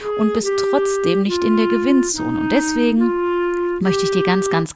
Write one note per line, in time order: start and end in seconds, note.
0.00 0.42 G#4
0.42 1.26 G4
1.26 2.11 F4
2.13 2.97 D#4
2.97 3.81 F4
3.81 4.66 G4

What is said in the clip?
und bist trotzdem nicht in der Gewinnzone. Und deswegen möchte ich dir ganz, ganz,